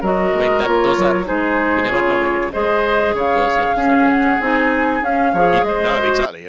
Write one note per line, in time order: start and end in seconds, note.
0.00 0.33 F#3
0.00 0.64 F#4
0.00 1.25 A#4
0.00 0.62 D#5
0.33 0.65 G#3
0.62 0.97 A#3
0.62 1.24 F4
0.62 1.25 C#5
0.97 1.28 F#3
1.24 1.90 G#3
1.24 1.87 D#4
1.24 2.51 G#4
1.24 1.88 C5
1.88 2.52 C#3
1.88 2.51 F4
1.88 2.51 C#5
2.52 3.13 G#3
2.52 3.76 G#4
2.52 3.15 C5
2.52 3.14 D#5
3.13 3.75 C#3
3.13 3.76 C#5
3.13 4.09 F5
3.75 4.38 C#4
3.75 4.39 C#4
3.75 5.32 G#4
4.09 4.41 F#5
4.40 5.01 C4
4.40 5.02 D#4
4.40 5.03 G#5
5.01 5.33 C#4
5.01 5.35 C#4
5.01 5.64 F5
5.33 5.62 F3
5.33 5.98 G#4
5.33 5.64 C#5
5.62 6.25 G#3
5.62 6.26 C5
5.62 6.26 D#5
5.98 6.26 F#4